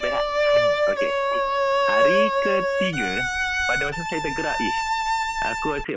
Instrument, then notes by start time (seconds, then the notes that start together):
violin
0.00 D5
0.96 C#5
2.92 F#5
3.92 A5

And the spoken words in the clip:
best lah Hmm. okey hari ketiga pada masa saya tergerak ish aku asyik